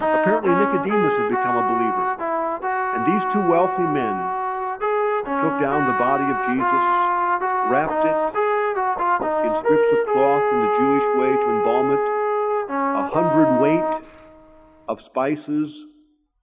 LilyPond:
\new Staff \with { instrumentName = "trombone" } { \time 4/4 \tempo 4 = 137 dis'4 cis'4 gis'4 fis'4~ | fis'4 e'4 fis'2~ | fis'2. gis'4 | cis'4 fis'2 f'4~ |
f'4 fis'4 dis'4 gis'4 | fis'8 f'8 dis'4 ais'4 gis'4~ | gis'1~ | gis'4 cis'4 dis'2 | }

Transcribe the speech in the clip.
Apparently, Nicodemus had become a believer. And these two wealthy men took down the body of Jesus, wrapped it in strips of cloth in the Jewish way to embalm it, a hundred weight of spices,